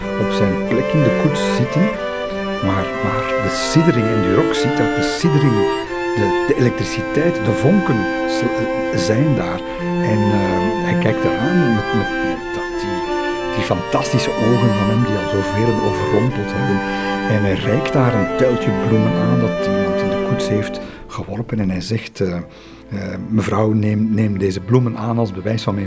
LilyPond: <<
  \new Staff \with { instrumentName = "violin" } { \time 4/4 \tempo 4 = 92 d''1 | e''2. f''4 | ais''4 a''4 g''2~ | g''2. a''4~ |
a''4 g''2 a''4~ | a''4 ais''2 a''4~ | a''4 g''2 e''4~ | e''4 d''2. | }
  \new Staff \with { instrumentName = "violin" } { \time 4/4 b'4 c''4 b'8 c''8 d''4~ | d''8 c''4 ais'8 a'2 | g'4 c''2.~ | c''1~ |
c''1 | d''1~ | d''8 c''8 b'2 g'4 | a'2 g'2 | }
  \new Staff \with { instrumentName = "viola" } { \time 4/4 g'4 a'2 g'4~ | g'2 f'8 e'8 d'4 | g'4 f'4 e'2~ | e'2. f'4~ |
f'4 e'8 f'8 g'8 e'8 f'4~ | f'4 g'2. | fis'4 d'2 c'4~ | c'2 b2 | }
  \new Staff \with { instrumentName = "cello" } { \time 4/4 g4. fis8 g8 a8 b8 g8 | c'2 cis'4 d'4 | e'4 f'4 c'2~ | c'2. f8 g8 |
a8 f8 c'8 d'8 e'8 c'8 f'8 e'8 | d'8 c'8 ais8 a8 g4 d'4 | d4 g2 c'8 b8 | a8 g8 f4 g2 | }
>>